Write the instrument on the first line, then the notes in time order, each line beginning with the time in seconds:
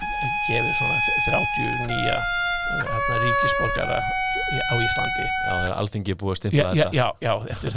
oboe
0.00 G#5
1.88 F5
2.84 C#5
3.81 F#5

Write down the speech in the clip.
gefið svona 39 hérna ríkisborgara á Íslandi Já það er alltingi búið að stimpla þetta Já, já, eftir